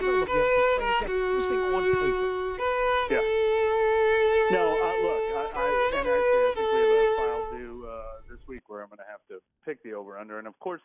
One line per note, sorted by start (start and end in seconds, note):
0.00 0.26 F#4
0.27 0.79 B4
0.79 1.04 A#4
1.07 2.58 F#4
2.58 3.08 B4
3.08 5.52 A4
5.55 5.92 B4
5.92 6.04 C#5
6.04 6.55 B4
6.55 7.57 A4